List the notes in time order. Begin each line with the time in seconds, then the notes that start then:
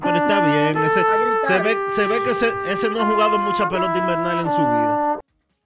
0.02 D4
0.74 A4
1.48 G4
2.97 F4
3.73 E4
4.44 D4